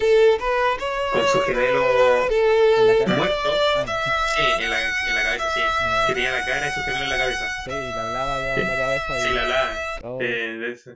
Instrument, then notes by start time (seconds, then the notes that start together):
violin
0.00 A4
0.39 B4
0.79 C#5
1.53 B4
2.29 A4
3.07 D5
3.86 E5
4.60 F#5
5.38 E5
6.14 F#5
7.69 E5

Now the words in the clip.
con su gemelo En la cara. muerto. Ah, Sí, en la, en la cabeza, sí. en Que tenía la cara y su gemelo en la cabeza. Sí, y le hablaba la, Sí. la cabeza y Sí, le hablaba. oh, eh,